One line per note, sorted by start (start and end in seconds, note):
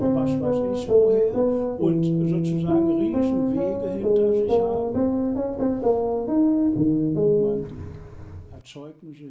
0.00 0.42 C4
0.42 0.87 B3
0.88 1.32 A3
1.34 1.78 B3
1.78 2.67 E3
2.67 3.12 E4
3.13 3.55 C4
3.55 4.00 C#4
4.03 4.47 G#3
4.48 4.93 A#3
4.94 5.35 C4
5.35 5.57 C#4
5.59 5.81 C4
5.82 6.27 A#3
6.27 6.72 D#4
6.75 7.15 D#3
7.15 7.60 G#3